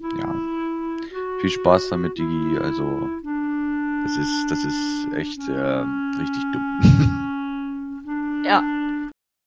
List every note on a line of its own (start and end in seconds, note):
0.00 1.07 E4
1.10 2.15 F#4
2.15 3.21 E4
3.21 5.35 D4
5.35 8.03 C#4
8.04 9.11 D4